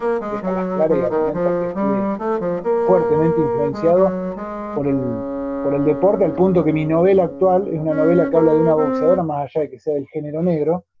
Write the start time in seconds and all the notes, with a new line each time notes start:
0.00 A#3
0.20 G#3
0.42 F#3
0.89 F3
1.09 D#3
1.33 F3
1.74 G3
2.18 A3
2.39 F3
2.63 A#3
3.71 G#3
3.95 F#3
4.35 G#3
4.82 C#3
7.87 C#4
8.32 A#3
8.75 C4